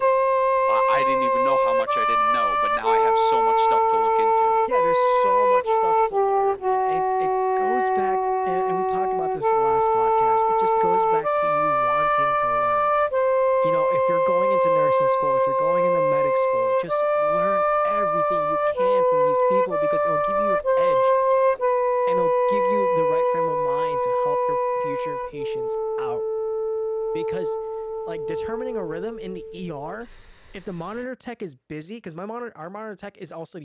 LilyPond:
\new Staff \with { instrumentName = "saxophone" } { \time 4/4 \tempo 4 = 64 c''2 d''4 a'4~ | a'4 b'4 a'8 g'8 fis'4~ | fis'2 a'2 | d''2 c''2~ |
c''2 d''2 | b'4 d''4 c''4 b'4~ | b'2. a'4~ | a'1 | }